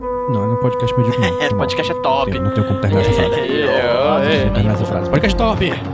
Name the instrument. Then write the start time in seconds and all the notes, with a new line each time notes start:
bassoon
0.00 B3
2.31 C4
2.90 A#3
3.47 G#3
4.05 G3
4.61 F3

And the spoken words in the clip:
Não, não é um podcast medíocre não. É, podcast é top. Eu não tenho como terminar essa frase. É, é, Não tenho como terminar essa frase. Podcast top!